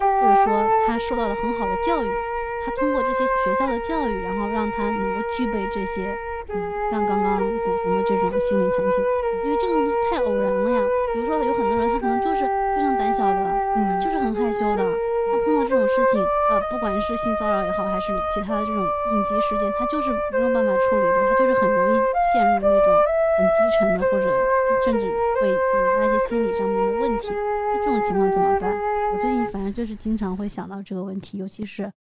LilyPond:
\new Staff \with { instrumentName = "flute" } { \time 4/4 \tempo 4 = 65 g'8 a'8 ais'2 c''4 | ais'2. gis'4 | ais'4 b'4 ais'4 b'4 | ais'4 g'2~ g'8 gis'8 |
ais'4 c''8 d''8 dis''2 | d''2 c''2 | f''8 d''8 e''4 c''4 ais'8 c''8~ | c''8 ais'4 gis'4 g'8 gis'4 | }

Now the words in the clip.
或者说他受到了很好的教育，他通过这些学校的教育，然后让他能够具备这些，嗯，像刚刚古潼的这种心理弹性，因为这个东西太偶然了呀。比如说，有很多人他可能就是非常胆小的，嗯，就是很害羞的。他碰到这种事情，呃，不管是性骚扰也好，还是其他的这种应激事件，他就是没有办法处理的。他就是很容易陷入那种很低沉的，或者甚至会引发一些心理上面的问题。那这种情况怎么办？我最近反正就是经常会想到这个问题，尤其是